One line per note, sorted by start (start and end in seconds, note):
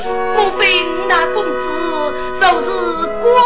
0.00 0.51 A#3
0.00 2.95 F#4
0.00 0.53 C#5
0.00 0.49 F#5
0.49 2.48 B3
0.49 3.43 B4
0.49 2.93 D#5
2.49 2.95 A#3
2.95 3.43 G#3
2.95 3.43 G#4
2.95 3.43 E5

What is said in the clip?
莫非五大公子就是国